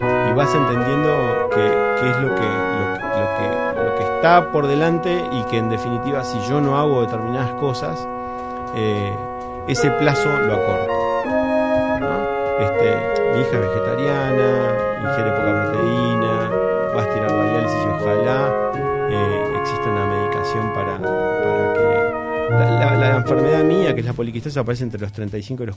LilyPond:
<<
  \new Staff \with { instrumentName = "trumpet" } { \time 4/4 \tempo 4 = 80 b'8 cis''8 dis''4 f''4 fis''4 | gis''4 fis''4 dis''2~ | dis''1~ | dis''4 f''4 fis''8 ais''8 gis''4 |
f''2 dis''2 | f''4 cis''4 dis''2~ | dis''4 cis''2. | fis''4 f''8 dis''8 f''4 dis''4 | }
  \new Staff \with { instrumentName = "horn" } { \time 4/4 fis'4 b'2 ais'4 | cis''2 b'2~ | b'1~ | b'2 cis''4 dis''4 |
cis''2. c''4 | cis''1 | c''4 gis'2. | ais'2~ ais'8 gis'8 g'4 | }
  \new Staff \with { instrumentName = "trombone" } { \time 4/4 dis'8 e'8 fis'4 gis'4 cis'4 | e'4 fis'2.~ | fis'1~ | fis'4 gis'4 fis'8 f'8 dis'4 |
gis'4 ais'2 gis'4~ | gis'2 ais'8 gis'8 fis'8 f'8 | dis'8 fis'4 f'16 dis'16 f'2 | dis'2 d'4 ais4 | }
  \new Staff \with { instrumentName = "tuba" } { \time 4/4 b,4 b8 ais8 gis4 fis4 | cis'8 b8 ais4 b2~ | b1~ | b4 ais8 gis8 ais4 c'4 |
cis'4 ais8 gis8 fis4 gis4 | cis8 dis8 f4 fis4 dis4 | gis4 cis2. | fis8 gis8 ais4 ais,4 dis4 | }
>>